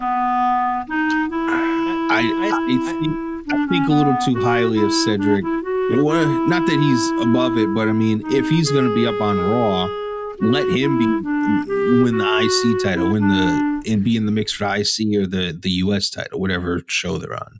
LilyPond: \new Staff \with { instrumentName = "clarinet" } { \time 4/4 \tempo 4 = 139 b2 dis'4 e'4~ | e'1 | d'8 cis'8 b4 fis'4 e'4 | d'8 e'8 fis'4 e'2~ |
e'2. dis'4 | gis'1 | fis'4 e'4 d'4 g'4 | fis'2 e'8 d'4. | }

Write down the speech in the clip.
I, I I- I, think I think a little too highly of Cedric. Well, not that he's above it, but I mean, if he's going to be up on Raw, let him be mm, win the IC title, win the and be in the mix for IC or the the US title, whatever show they're on.